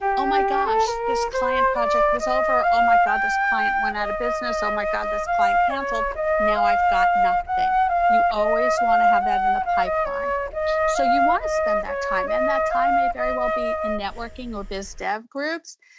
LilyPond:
\new Staff \with { instrumentName = "flute" } { \time 4/4 \tempo 4 = 137 g'4. a'8 ais'4 c''4 | d''4 dis''4 f''4 g''4~ | g''4 dis''2. | f''4 cis''4 dis''4 f''4~ |
f''4 fis''4 f''4 dis''4 | f''4 fis''4 f''8 dis''8 cis''4 | dis''4 f''4 dis''4 cis''4 | dis''4 f''4 dis''2 | }